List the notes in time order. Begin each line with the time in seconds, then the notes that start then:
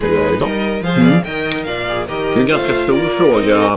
0.00 G#3 D#4 G#4 B4
0.40 G3 A#4 D#5
0.80 F3 G#4 C5 F5
1.02 D5
1.24 D#3 A#4 D#5 G5
1.63 A#2 D5 F5
1.88 G#4
2.06 D#3 G4 A#4 D#5
2.48 A3 F4 C5 F5
2.89 A#3 A#4 D5
3.31 C4 D#4 D#5
3.50 A4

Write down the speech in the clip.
där du är idag? Det är en ganska stor fråga